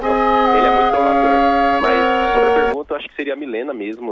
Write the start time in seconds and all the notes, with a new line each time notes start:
0.00 C4 G#4 D#5 G#5
0.45 F#5
0.90 C#4 C#5 F5
1.81 C4 A#4 F#5
2.32 A#3